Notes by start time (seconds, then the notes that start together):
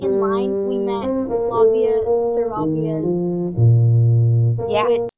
0.00 G3
1.02 C4
1.29 A#3
1.55 A3
2.04 A#3
2.56 D#3
3.02 F3
3.56 A#2
4.58 A#3